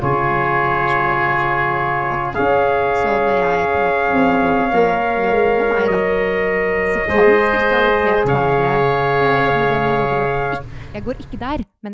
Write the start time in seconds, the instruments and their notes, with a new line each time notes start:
0.00 tuba C#3, trombone F4, oboe G#4, trumpet C#5
2.34 tuba C#4, trombone G#4, oboe C#5, trumpet F5
4.13 tuba C4
4.71 tuba A#3, trombone A#4
5.30 tuba G#3
5.87 tuba F#3, trumpet D#5
7.06 tuba G#3, trombone G#4, oboe C5
8.24 tuba C#3, oboe C#5, trumpet F5